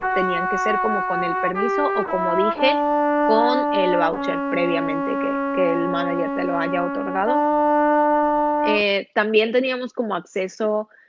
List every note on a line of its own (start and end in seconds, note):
0.01 1.54 F#4
1.54 2.06 G4
2.07 2.57 E4
2.57 4.12 D4
4.14 7.24 C#4
7.24 8.80 D4